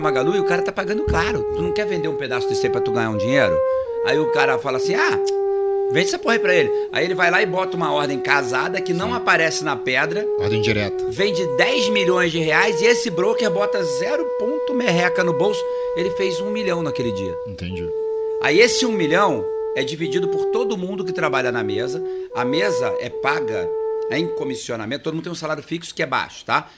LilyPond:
\new Staff \with { instrumentName = "horn" } { \time 4/4 \tempo 4 = 78 g'4 gis'2 g'4 | c''4 ais'4 g'2 | gis'4 fis'2.~ | fis'4 gis'4 fis'8 b'4. |
ais'4 b'2.~ | b'2. a'4~ | a'2 g'4 fis'4~ | fis'4 b'4 a'2 | }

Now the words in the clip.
Magalu e o cara tá pagando caro. Tu não quer vender um pedaço desse aí pra tu ganhar um dinheiro? Aí o cara fala assim, ah, Vende essa porra aí pra ele. Aí ele vai lá e bota uma ordem casada que não aparece na pedra, Ordem direta. vende 10 milhões de reais e esse broker bota zero ponto merreca no bolso. Ele fez um milhão naquele dia. Entendi. Aí esse um milhão é dividido por todo mundo que trabalha na mesa. A mesa é paga em comissionamento, todo mundo tem um salário fixo que é baixo, tá?